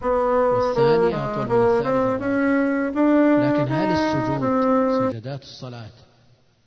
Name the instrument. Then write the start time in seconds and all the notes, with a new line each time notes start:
bassoon
0.01 B3
0.75 A#3
1.10 G#3
1.48 A#3
1.83 C4
2.19 C#4
2.94 D4
3.68 D#4
4.40 C4